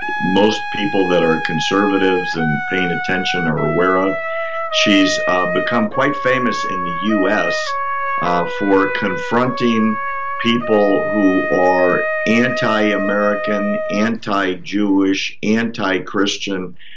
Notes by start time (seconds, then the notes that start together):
0.00 G#5
2.36 F#5
3.56 E5
4.70 D#5
5.92 C#5
7.08 D#5
7.66 C#5
8.25 B4
9.43 C#5
10.60 D#5